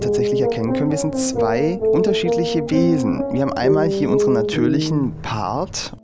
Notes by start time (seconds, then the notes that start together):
0.00 G#3
0.43 A#3
0.67 C4
0.89 C#4
1.12 C4
1.35 A#3
1.80 A3
2.25 A#3
2.72 C4
3.16 C#4
3.62 G3
4.06 G#3
4.52 D#3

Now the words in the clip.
tatsächlich erkennen können, wir sind zwei unterschiedliche Wesen. Wir haben einmal hier unseren natürlichen Part,